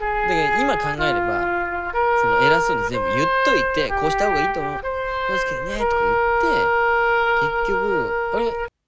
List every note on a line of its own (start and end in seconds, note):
0.00 0.97 G#4
0.97 1.93 F4
1.93 2.90 A#4
2.92 3.88 C5
3.88 4.83 G4
4.83 5.79 C5
5.79 8.68 A#4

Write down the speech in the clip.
だから今考えれば、その偉そうに全部言っといて、こうした方がいいと思いますけどね、とか言って、結局、あれ、